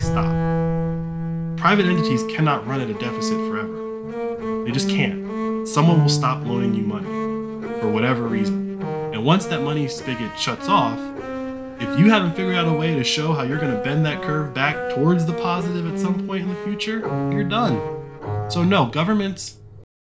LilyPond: \new Staff \with { instrumentName = "double bass" } { \time 4/4 \tempo 4 = 102 e2. a4~ | a8 gis8 a2 ais8 a8 | g4 a4 d4 g4 | a4 ais4 g4 dis4 |
ais4 dis'4 cis'4 c'4 | cis'4 ais2 b4 | fis4 b4 ais8 gis8 g4 | gis4 cis4 dis4 gis,4 | }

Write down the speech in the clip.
stop. Private entities cannot run at a deficit forever. They just can't. Someone will stop loaning you money for whatever reason. And once that money spigot shuts off, if you haven't figured out a way to show how you're going to bend that curve back towards the positive at some point in the future, you're done. So, no, governments,